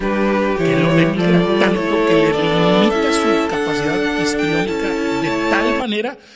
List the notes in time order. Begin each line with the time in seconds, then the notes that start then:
0.00 G3 D4 G4 B4
0.58 E3 E4 C#5
1.16 F3 F4 A4 D5
1.44 G3
1.74 A3 E4 C#5
2.33 B3 D4 D5
2.90 C#4 E4 E5
3.50 D4 F#5
4.37 G5
4.66 C#4 E4 A5
5.24 A3 C#5